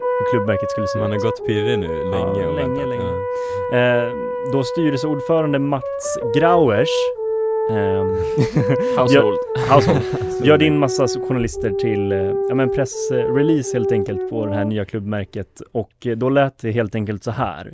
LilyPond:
\new Staff \with { instrumentName = "horn" } { \time 4/4 \tempo 4 = 130 b'4 cis''4. b'8 gis'4 | b'1~ | b'1~ | b'8 cis''8 d''8 ais'4 b'4 a'8~ |
a'2~ a'8 b'4.~ | b'8 a'8 g'8 fis'2~ fis'8~ | fis'4 g'2. | a'4. g'4 fis'8 d'4 | }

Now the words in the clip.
hur klubbmärket skulle se Man har ut. gått pirrig nu länge Ja, och länge, väntat. länge. Ja. Eh, då styrelseordförande Mats Grauers Household. gör, household, gör in massa journalister till eh, ja, men pressrelease helt enkelt på det här nya klubbmärket och eh, då lät det helt enkelt så här.